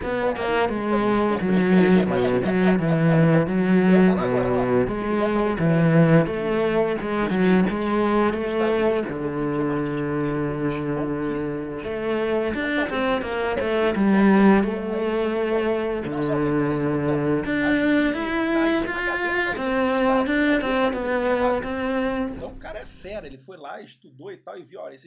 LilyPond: \new Staff \with { instrumentName = "cello" } { \time 4/4 \tempo 4 = 86 b8 ais8 gis4 fis4 b,8 fis8 | e4 fis4 b,4 gis4 | e4 a4 gis8 fis8 gis4 | a4 d2.~ |
d4 a4 d'8 c'8 ais8 a8 | g4 a2 d4~ | d4 d'4 e'4 f'4 | c'4 d'8 c'8 b4 c'4 | }